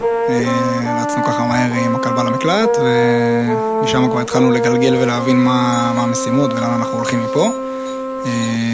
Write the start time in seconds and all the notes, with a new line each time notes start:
0.00 A#3
0.43 C4
0.83 D4
1.73 C4
2.61 A#3
3.44 A3
4.28 A#3
5.15 C4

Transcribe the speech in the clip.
אה, רצנו ככה מהר עם הכלבה למקלט, ומשם כבר התחלנו לגלגל ולהבין מה, מה המשימות ולאן אנחנו הולכים מפה. אה,